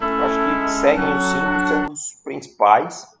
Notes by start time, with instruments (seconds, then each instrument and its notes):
0.00 bassoon A3, clarinet C#4, oboe E4, flute A4
0.48 bassoon G#3
0.95 bassoon F#3, oboe F#4
1.42 clarinet D4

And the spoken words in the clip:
acho que seguem os cinco sendo os principais.